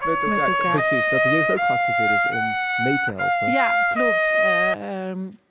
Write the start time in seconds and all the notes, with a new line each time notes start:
0.00 C#5
0.76 D#5
1.56 F5
2.31 F#5
3.18 F5
3.95 D#5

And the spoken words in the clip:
met elkaar, met elkaar. Precies, dat de jeugd ook geactiveerd is om mee te helpen. Ja, klopt. Eh, ehm,